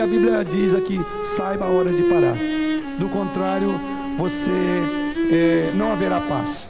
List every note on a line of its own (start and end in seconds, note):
0.00 0.45 F4
0.46 0.93 F#4
0.95 1.62 G#4
1.62 1.86 F#4
1.88 2.33 F4
2.33 2.80 D#4
2.82 4.23 C#4
4.23 5.15 D4
5.15 5.61 E4
5.61 6.55 D4